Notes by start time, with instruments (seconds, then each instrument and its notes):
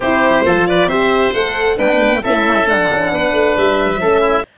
0.00 tuba C4, horn E4, oboe G4, violin C5
0.45 tuba F3, horn F4, oboe A4
0.67 oboe B4, violin D5
0.86 tuba C4, horn G4, oboe C5, violin E5
1.33 tuba A3, horn A4, violin F#5
1.76 tuba B3, horn D4, oboe B4, violin G5
2.22 tuba C#4, horn E4, oboe A4, violin E5
2.65 horn D4, tuba D4, violin F#5
2.91 tuba C#4
3.11 tuba B3, oboe B4
3.32 tuba A3
3.56 tuba G3, violin E5
3.99 tuba A3, horn C#4, oboe A4
4.20 oboe E4